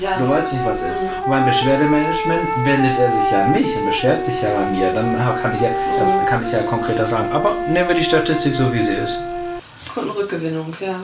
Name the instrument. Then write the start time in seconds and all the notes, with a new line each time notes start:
flute
0.02 F#4
1.21 G4
1.61 A4
2.78 G4
3.61 A4
3.97 F#4
5.57 G4
6.41 F4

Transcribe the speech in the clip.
Du weißt nicht, was ist. Mhm. Und beim Beschwerdemanagement wendet er sich ja an mich und beschwert sich ja an mir. Dann kann ich ja, Mhm. kann ich ja konkreter sagen. Aber nehmen wir die Statistik so, wie sie ist. Kundenrückgewinnung, ja.